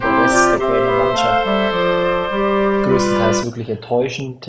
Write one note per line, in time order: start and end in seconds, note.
0.00 0.59 C3
0.00 0.31 E4
0.00 0.57 G4
0.00 0.28 C5
0.30 0.57 F4
0.30 0.59 D5
0.57 0.87 C4
0.57 1.14 G4
0.57 2.88 C5
0.57 1.16 E5
0.87 1.12 B3
1.12 1.41 A3
1.12 2.30 A4
1.12 1.45 F5
1.44 1.71 G3
1.44 1.71 E5
1.71 2.29 F3
1.71 3.44 D5
2.29 3.44 G3
2.29 2.87 G4
2.87 3.44 F4
2.87 3.44 B4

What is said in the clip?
Der Rest der Kölner Mannschaft größtenteils wirklich enttäuschend.